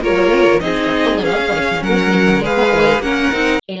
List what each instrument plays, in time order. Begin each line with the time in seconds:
0.00 cello A#3, viola F4, violin A#4 C#5
0.60 cello C4, viola D#4, violin G#4 D#5
1.21 cello C#4, viola C#4, violin F5
1.81 cello F#3, violin A#4 F#5
2.39 cello G#3, viola G#4, violin B4 F5
2.98 cello A#3, viola C#4, violin A#4 F#5
3.31 cello C4, viola D#4